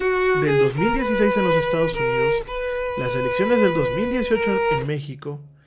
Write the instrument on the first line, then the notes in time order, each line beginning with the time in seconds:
violin
0.00 F#4
0.46 G#4
0.76 A#4
0.98 B4
1.93 A#4
2.47 B4
4.33 A#4